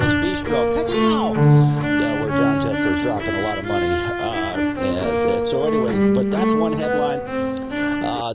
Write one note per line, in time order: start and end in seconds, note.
0.00 0.44 D4
0.46 0.91 A#3
0.93 1.36 A3
1.36 1.81 D3
1.82 2.27 D4
2.27 2.71 C#4
2.71 3.16 D4
3.19 3.64 E4
3.64 4.32 F4
4.32 4.54 E4
4.54 4.75 D4
4.75 4.98 C4
5.02 5.67 A#3
5.67 5.89 A3
5.90 6.36 G3
6.37 6.81 A3
6.81 7.26 B3
7.26 7.70 C4
7.70 8.16 D4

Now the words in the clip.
is Bistro Cacao, uh, where Jon Tester is dropping a lot of money. Uh, and uh, so, anyway, but that's one headline. Uh,